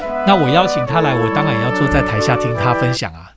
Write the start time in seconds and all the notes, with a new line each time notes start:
0.00 G#3 B3 B4 E5
0.44 D5
0.85 A3 E4 A4 C#5
1.29 G3
1.68 F#3 D4 D5
2.14 D3 F#4
2.52 E3 E4 G4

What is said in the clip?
那我邀请他来，我当然也要坐在台下听他分享啊。